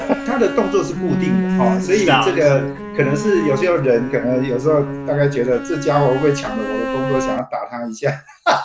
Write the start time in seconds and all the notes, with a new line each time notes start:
0.00 C#4
0.94 F#3
1.83 C#3
2.77 G#3
3.68 C#3
5.53 C#4
6.46 C4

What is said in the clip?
它的动作是固定的，哈，所以这个。可能是有时候人可能有时候大概觉得这家伙会抢了我的工作，想要打他一下，